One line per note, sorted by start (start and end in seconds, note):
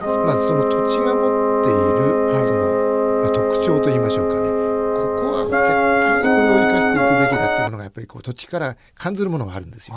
0.00 5.48 G#3
0.00 5.49 C4
0.00 7.68 G#4
0.00 5.49 D#5
5.48 6.22 C#4
5.48 6.21 C#4
5.48 6.23 F5
6.21 6.95 C4
6.21 6.93 D#4
6.21 6.96 F#5
6.93 7.30 C#4
6.93 7.68 C#4
6.93 7.32 F5
7.32 7.68 D#4
7.32 7.68 F#5